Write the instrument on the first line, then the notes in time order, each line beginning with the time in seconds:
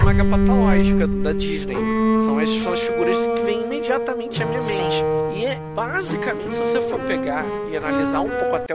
double bass
0.00 G3
1.76 A3
2.61 A#3
4.36 D#3
6.09 G#3
6.48 A#3
6.96 C4
7.39 G#3
7.83 C#4
8.26 B3